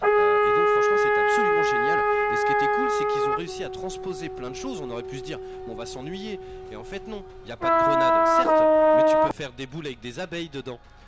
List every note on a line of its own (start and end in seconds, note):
0.02 3.40 G#4
3.40 7.61 F#4
7.61 8.45 E4
8.45 9.30 D#4